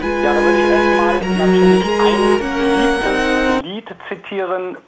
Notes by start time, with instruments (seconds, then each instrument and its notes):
0.00 cello G#3, viola F4, violin B4 G#5
1.20 cello F#3, viola F#4, violin A#4 A#5
1.83 cello G#3, viola G#4
2.12 viola F#4
2.39 cello A#3, viola C#4, violin F#5
3.01 cello C4, viola D#4